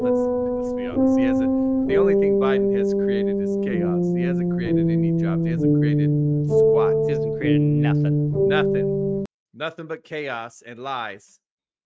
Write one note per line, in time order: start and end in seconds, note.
0.00 0.92 B3
0.95 1.87 C4
1.88 3.72 G3
3.72 4.64 F3
4.65 5.57 E3
5.57 6.48 D3
6.48 7.41 A3
7.41 8.33 D3
8.33 9.26 G3